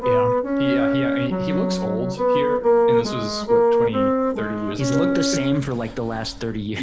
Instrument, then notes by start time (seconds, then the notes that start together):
bassoon
0.00 B3
0.42 C#4
1.29 F#3
2.16 B3
2.62 A#3
3.03 G#3
3.46 A#3
3.92 C4
4.34 G#3
4.77 C#4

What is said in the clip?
Yeah. He, yeah, he, I mean, he looks old here. And this was, what, 20, 30 years He's ago? looked the same for like the last thirty years.